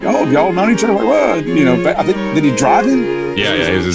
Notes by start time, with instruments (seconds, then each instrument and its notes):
0.00 cello G#3, viola C4, violin D#4 G#4
0.48 viola C#4, violin F4
0.71 violin G4 A#4
0.94 viola D#4, violin G#4 C5
1.44 cello F3, viola F4, violin C#5
1.94 cello G3, viola D#4, violin A#4 D#5
2.15 violin C#5
2.42 cello G#3, violin C5
2.66 viola F4, violin G#4
2.79 viola F#4
2.88 cello C#3, viola F4, violin A#4
3.37 cello D#3, viola D#4, violin G4
3.63 viola C#4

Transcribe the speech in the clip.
"Oh, have y'all known each other?" Like, well, you know, I think did he drive him? Yeah, he yeah, he was his